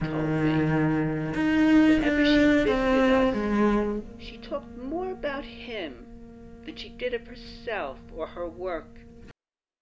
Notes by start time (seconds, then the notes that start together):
0.00 D#3
1.34 D#4
2.01 D4
2.67 C4
3.33 G#3
3.99 A#3